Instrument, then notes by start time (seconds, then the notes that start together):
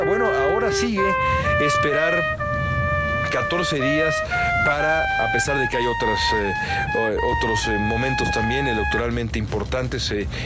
trumpet
0.00 G4
0.96 C5
1.43 D5
1.89 D#5
2.38 D5
3.79 D#5
4.29 F5
4.78 G5
5.46 G#5
5.72 A#5
6.43 G#5
6.68 G5
6.87 G#5
7.16 A#5
7.61 G#5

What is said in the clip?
Bueno, ahora sigue esperar 14 días para, a pesar de que hay otras, eh, otros eh, momentos también electoralmente importantes eh,